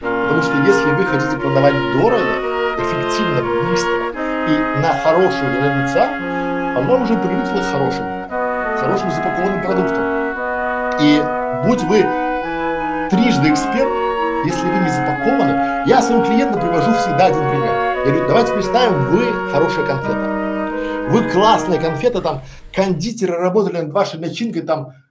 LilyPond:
<<
  \new Staff \with { instrumentName = "flute" } { \time 4/4 \tempo 4 = 87 ais'2. dis''4~ | dis''4 cis''4 dis''4 f''4~ | f''4 gis''4 fis''2 | dis''4 e''2 dis''4~ |
dis''8 e''8 fis''4 gis''4 fis''4 | ais''4 gis''8 fis''8 f''4 fis''4 | f''4 fis''8 f''8 dis''4 cis''4~ | cis''4 dis''4 b'4 ais'4 | }
  \new Staff \with { instrumentName = "oboe" } { \time 4/4 f'2 ais'4 a'8 ais'8 | c''4 ais'4 gis'2~ | gis'2 ais'2 | fis'4 gis'4 fis'2~ |
fis'4 b'2 ais'8 c''8 | cis''4 gis'2 ais'4 | b'4 cis''4. b'8 ais'4~ | ais'2~ ais'8 gis'4 g'8 | }
  \new Staff \with { instrumentName = "clarinet" } { \time 4/4 cis'4. dis'8 f'4 fis'4 | f'2 dis'4 cis'4~ | cis'1 | b2 cis'4 b4~ |
b4 dis'4 e'8 dis'8 cis'4 | fis'8 e'8 dis'4 cis'2 | gis'4 fis'2.~ | fis'4 dis'2. | }
  \new Staff \with { instrumentName = "bassoon" } { \time 4/4 ais,4 ais8 c'8 cis'4 c'8 ais8 | a4 ais4 c'4 cis'4~ | cis'4 f4 fis2 | b8 a8 gis4 ais4 b4~ |
b2 e4 fis8 gis8 | ais4 c'4 cis'4 ais4 | gis4 ais4 b4 fis4~ | fis4 g4 gis4 dis4 | }
>>